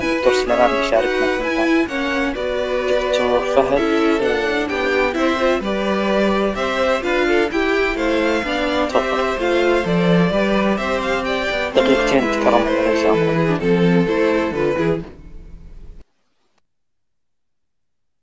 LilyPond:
<<
  \new Staff \with { instrumentName = "violin" } { \time 4/4 \tempo 4 = 128 gis''8 fis''8 e''4 fis''4 gis''4 | fis''4 d''2. | e''4 fis''4 g''4 e''4 | d''2 e''4 f''4 |
g''4 f''2 e''4 | f''4 d''2 e''8 f''8 | g''4 f''4 e''8 d''8 c''4 | b'4 a'4 c''4 b'4 | }
  \new Staff \with { instrumentName = "violin" } { \time 4/4 b'4 cis''4 b'2 | cis''4 b'2. | a'2 g'4 c''4 | b'2 c''4 b'8 a'8 |
g'4 c''4 d''4 c''4~ | c''2 b'4 c''4 | d''4 c''4 b'4. a'8~ | a'8 gis'8 a'2~ a'8 gis'8 | }
  \new Staff \with { instrumentName = "viola" } { \time 4/4 e'8 fis'8 gis'4 fis'4 e'4 | cis'4 fis'2 g'4 | e'4 d'2 e'8 f'8 | g'2. f'4 |
e'2 d'4 g'4 | f'4 a'4 g'2~ | g'4 c'8 d'8 e'2~ | e'8. d'16 c'4 e'4 f'8 e'8 | }
  \new Staff \with { instrumentName = "cello" } { \time 4/4 e'8 dis'8 cis'4 dis'4 e'4 | ais4 b2. | cis'4 d'4 b4 c'4 | g2 c'4 d'4 |
e'4 a4 b4 c'4 | a4 f4 g4 c'4~ | c'8 b8 a4 gis4 a4 | e4 f4 a4 d8 e8 | }
>>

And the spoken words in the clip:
الدكتور سليمان بيشاركنا فيها. دكتور فهد آه، تفضل. دقيقتين تكرما وليس أمرا دكتور.